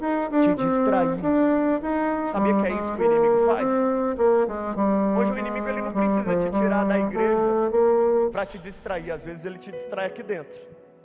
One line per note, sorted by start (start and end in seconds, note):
0.00 0.30 D#4
0.31 0.56 D4
0.56 1.16 C4
1.22 1.81 D4
1.81 2.35 D#4
2.35 2.65 G3
2.68 2.97 G#3
2.97 3.56 A#3
3.56 4.16 C4
4.17 4.47 A#3
4.47 4.75 G#3
4.75 5.35 G3
5.35 5.93 G#3
5.93 6.23 G3
6.25 6.51 F3
6.51 7.10 G3
7.13 7.71 A3
7.71 8.30 A#3